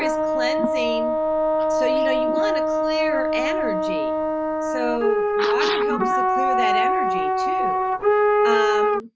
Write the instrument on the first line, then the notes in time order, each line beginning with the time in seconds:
trombone
0.00 D#4
5.00 G#4
5.99 F#4
8.01 G#4